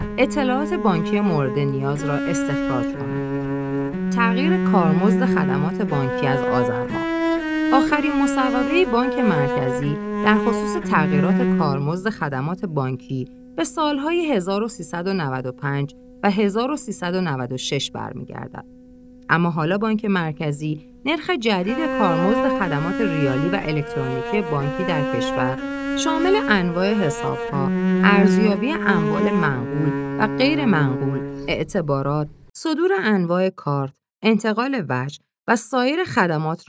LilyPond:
\new Staff \with { instrumentName = "cello" } { \time 4/4 \tempo 4 = 61 gis2 cis'4 cis4 | fis2 b4 e'8 dis'8 | cis'4 b4 gis4 fis4 | b1~ |
b1~ | b2 c'4 cis'4 | ais4 c'4 cis'4 ais4 | fis4 gis4 cis2 | }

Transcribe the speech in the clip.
اطلاعات بانکی مورد نیاز را استخراج کنند. تغییر کارمزد خدمات بانکی از آذر ماه آخرین مصوبه بانک مرکزی در خصوص تغییرات کارمزد خدمات بانکی به سالهای 1395 و 1396 برمیگردد. اما حالا بانک مرکزی نرخ جدید کارمزد خدمات ریالی و الکترونیکی بانکی در کشور شامل انواع حسابها، ارزیابی اموال منقول و غیر منقول، اعتبارات، صدور انواع کارت، انتقال وجه و سایر خدمات